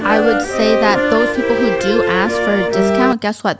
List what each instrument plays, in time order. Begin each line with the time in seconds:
0.00 double bass B3, cello D4, horn D5, clarinet G5
0.23 clarinet F5
0.43 double bass C4, cello G4, horn C5
0.50 clarinet D#5
0.91 double bass D4, cello F4, clarinet D5
1.18 horn A#4
1.35 double bass E4, cello G4, clarinet C5
1.79 double bass F4, cello F4, horn A4
2.26 double bass A#3, horn A#4, clarinet D5
2.71 double bass G3, cello G4, clarinet E5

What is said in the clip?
I would say that those people who do ask for a discount, guess what?